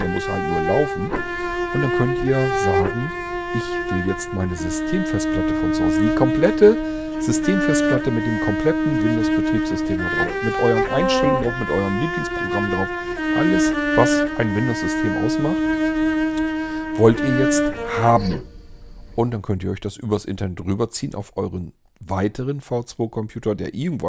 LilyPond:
\new Staff \with { instrumentName = "cello" } { \time 4/4 \tempo 4 = 105 g'2 f'2 | g'4 f'2. | dis'1~ | dis'4 d'4 dis'2~ |
dis'4. f'8 g'4 c'4 | f'2. dis'4 | d'4 dis'2.~ | dis'2 d'4 ais4 | }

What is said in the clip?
Er muss halt nur laufen. Und dann könnt ihr sagen, ich will jetzt meine Systemfestplatte von zu Hause, die komplette Systemfestplatte mit dem kompletten Windows-Betriebssystem da drauf, mit euren Einstellungen drauf, mit euren Lieblingsprogrammen drauf, alles, was ein Windows-System ausmacht, wollt ihr jetzt haben. Und dann könnt ihr euch das übers Internet rüberziehen auf euren weiteren V2-Computer, der irgendwo